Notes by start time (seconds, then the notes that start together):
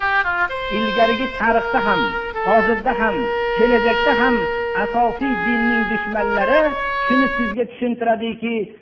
0.00 G4
0.24 F4
0.49 C5
1.44 A#4
2.34 A4
2.86 A#4
5.20 G#4
6.17 A#4
6.39 C5
6.62 C#5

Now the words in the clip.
ilgarigi tarixda ham hozirda ham kelajakda ham asosiy dinning dushmanlari shuni sizga tushuntiradiki